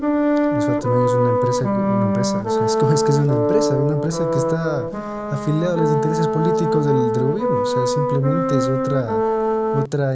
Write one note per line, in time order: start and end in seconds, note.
0.00 0.82 D4
0.82 1.63 B3
1.63 2.43 G3
2.43 3.25 A3
3.25 4.07 D3
4.09 4.91 E3
4.91 5.73 G#3
5.73 7.37 A3
7.37 8.19 B3
8.21 9.03 C4
9.06 9.86 A3